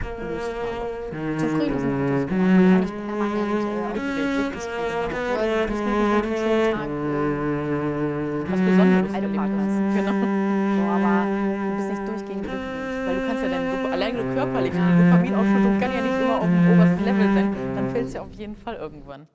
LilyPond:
\new Staff \with { instrumentName = "cello" } { \time 4/4 \tempo 4 = 106 ais2 dis4 cis4 | fis4 gis2 cis'4 | ais4 b8 a8 gis4 a4 | d2. fis4 |
g1~ | g2 c'2~ | c'4 c4 f4 g4 | c'4 f4 g4 c4 | }